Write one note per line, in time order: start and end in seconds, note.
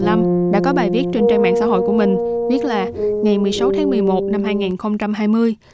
0.00 1.16 F3
1.16 2.93 A#3
2.95 3.54 G#3
3.56 4.71 G3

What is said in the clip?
Lâm đã có bài viết trên trang mạng xã hội của mình, viết là ngày 16 tháng 11 năm 2020